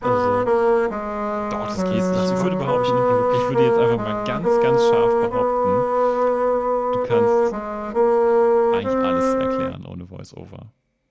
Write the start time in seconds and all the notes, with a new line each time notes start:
0.02 B3
0.45 A#3
0.90 G#3
1.76 F#3
2.64 B3
3.53 A#3
3.96 G#3
4.42 A#3
5.29 B3
7.08 A#3
7.50 G#3
7.93 A#3
8.82 C4